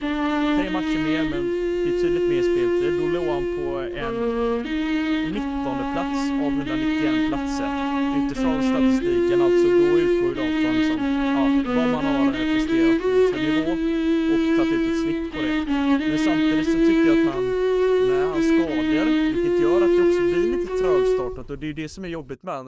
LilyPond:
\new Staff \with { instrumentName = "viola" } { \time 4/4 \tempo 4 = 90 d'4 dis'4 f'2~ | f'2 ais4 dis'4 | cis'2 dis'4 cis'4~ | cis'8 c'4 f'2 dis'8~ |
dis'8 cis'4 b8 cis'8 dis'8 e'8 fis'8 | dis'8 e'2~ e'8 dis'8 cis'8 | dis'4 e'4 fis'4. e'8 | dis'4 f'2 fis'4 | }